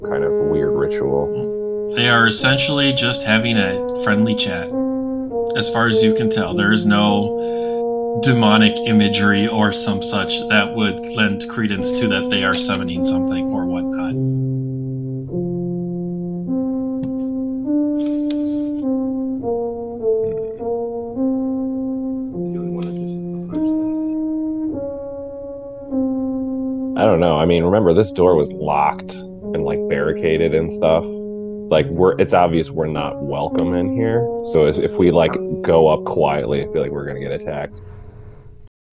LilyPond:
\new Staff \with { instrumentName = "tuba" } { \time 4/4 \tempo 4 = 51 gis2 cis'4 b4 | c'8 ais8 a8 f8 ais2~ | ais2 b4 c'4 | c4 f4 c'4 d'4 |
c'8 ais8 a8 ais8 c'4 f4 | dis'4 cis'4 c'4 cis'4 | fis4 gis2 cis4 | cis'8 c'8 ais8 gis8 fis4 gis4 | }